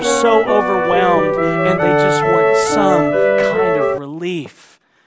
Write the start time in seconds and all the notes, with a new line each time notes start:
0.00 A#3 C#4 C#5 F#5
0.24 E5
0.45 B3 F#4 B4 D5
0.90 G3 G4
1.14 F#3
1.36 E3 E5
1.55 C#5
1.75 D3 A4 D5 F#5
2.21 A3 C#5 E5
2.65 D4 D5 F#5
2.88 E5
3.11 G3 B4
3.52 A3 A4 C#5
3.78 G4